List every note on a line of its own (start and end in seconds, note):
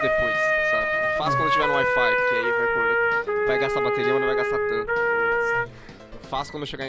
0.00 1.22 D#5
1.25 1.62 C#5
1.62 2.43 B4
2.43 3.24 A#4
3.27 4.87 G#4
4.87 5.68 A#4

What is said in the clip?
depois, sabe? Eu faço Uhum. quando eu tiver no Wi-Fi, porque aí vai, vai gastar bateria, mas não vai gastar tanto. Ou eu faço quando eu chegar